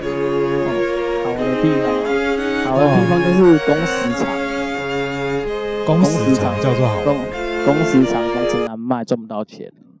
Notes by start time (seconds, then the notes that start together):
0.00 C#3 F4 G#4 C#5
0.68 A#3 A#4
1.37 C4 D#4 G#4 D#5
2.05 C#4 F5
2.37 D#4 F#5
2.70 C#3 F4 C#5 G#5
3.41 A#3 A#4 F#5
3.77 C4
4.09 C#4 G#4 F5
4.78 C#3
5.44 G#3 C5 D#5
7.32 A3 F4 F5
8.01 A#3 A#4 D5
8.39 G#4